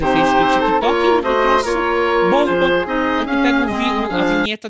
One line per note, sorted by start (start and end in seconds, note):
0.00 0.41 C3
0.00 0.82 D#4
0.00 0.60 G4
0.00 0.81 C5
0.41 0.81 C4
0.60 0.80 A4
0.80 1.22 A#3
0.80 1.23 F4
0.80 1.21 A#4
0.80 1.21 C#5
1.22 1.62 A3
1.22 1.64 F#4
1.22 1.62 C5
1.22 1.64 D#5
1.62 2.46 A#3
1.62 2.86 F4
1.62 2.44 A#4
1.62 2.45 C#5
2.45 2.86 F3
2.45 4.46 G#4
2.45 2.86 C5
2.86 3.24 C4
2.86 3.26 D#4
2.86 3.26 D#5
3.24 3.65 C#4
3.24 3.66 C#4
3.24 3.66 F5
3.66 4.09 G#3
3.66 4.08 C4
3.66 4.07 D#5
4.09 4.46 F3
4.09 4.46 D4
4.09 4.46 F5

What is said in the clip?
efeitos do TikTok e, o- e o troço bomba. Aí tu pega o vi- o- a vinheta